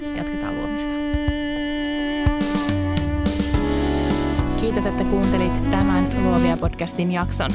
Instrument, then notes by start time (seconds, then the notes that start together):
viola
0.00 D4
4.70 B3
5.64 C#4
6.12 B3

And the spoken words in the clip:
Jatketaan luomista. Kiitos, että kuuntelit tämän Luovia podcastin jakson.